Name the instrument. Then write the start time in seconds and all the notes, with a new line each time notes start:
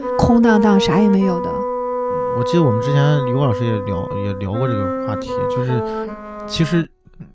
bassoon
0.00 B3
0.41 A#3
1.18 B3
4.51 C4
5.25 B3
5.66 A3
6.05 G#3